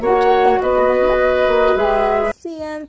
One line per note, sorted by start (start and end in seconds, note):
0.00 0.58 A#3
0.00 1.74 F#4
0.00 0.59 C#5
0.00 0.61 F#5
0.61 1.47 B3
0.61 2.32 B4
0.61 1.76 D#5
1.47 1.75 A#3
1.74 2.32 G#3
1.74 2.32 G#4
1.74 2.32 E5